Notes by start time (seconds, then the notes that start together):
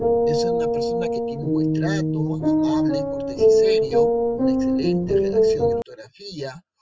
0.00 A#3
1.42 D#3
2.42 D#4
2.88 C#4
3.38 A3
3.92 A#3
4.38 C4
4.82 F3
5.08 G3
5.32 A3
5.59 A#3